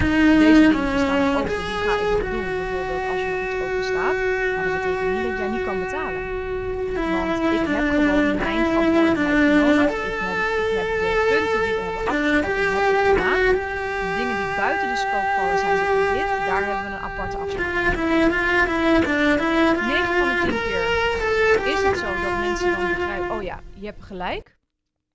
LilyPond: \new Staff \with { instrumentName = "cello" } { \time 4/4 \tempo 4 = 82 dis'4 cis'4 gis'4 fis'4~ | fis'1~ | fis'4. e'4 d'4 e'8~ | e'8 d'4 a'2~ a'8~ |
a'8 d'8 g'4 fis'8 g'4.~ | g'1 | f'8 e'8 f'8 e'8 d'8 e'8 f'4 | ais'4 a'8 g'8 f'2 | }